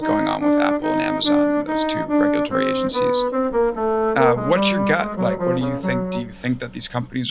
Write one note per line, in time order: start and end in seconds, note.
0.00 0.39 D#4
0.39 0.81 D4
0.81 1.23 D#4
1.23 1.65 D4
1.66 2.08 D#4
2.08 2.49 D4
2.49 2.91 C4
2.92 3.31 B3
3.31 3.52 C4
3.52 3.72 A#3
3.75 4.16 A3
4.17 4.35 A#3
4.35 4.54 G#3
4.54 4.95 G3
4.98 5.16 G#3
5.16 5.37 F#3
5.38 5.59 F3
5.59 5.80 C#3
5.82 6.24 F#3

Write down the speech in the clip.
going on with Apple and Amazon and those two regulatory agencies. Uh, what's your gut like? What do you think? Do you think that these companies